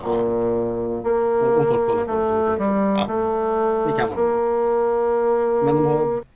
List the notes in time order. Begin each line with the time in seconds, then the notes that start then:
0.03 A#2
1.03 A#3
2.06 A3
2.58 G3
3.07 A3
4.15 A#3